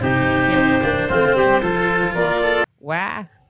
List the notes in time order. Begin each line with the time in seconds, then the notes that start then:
0.00 C3 D#4 G4 C5
0.54 C4
0.83 A#3 D4
1.09 A3 C4 F4
1.34 G3 G4
1.61 F3 F4 A4
2.14 A#3 A#4 D5
2.42 A4